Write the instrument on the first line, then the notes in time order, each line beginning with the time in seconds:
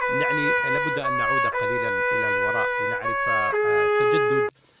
trumpet
0.00 B4
1.02 C#5
1.53 B4
3.02 C#5
3.52 G#4